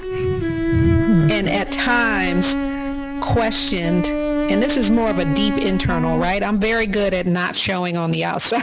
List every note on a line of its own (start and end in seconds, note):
0.00 0.41 F#4
0.41 1.43 E4
1.44 1.65 D4
1.66 3.81 C#4
3.81 5.05 D4
5.05 5.86 C#4
5.86 6.27 B3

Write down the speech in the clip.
Mm-hmm. And at times questioned and this is more of a deep internal, right? I'm very good at not showing on the outside.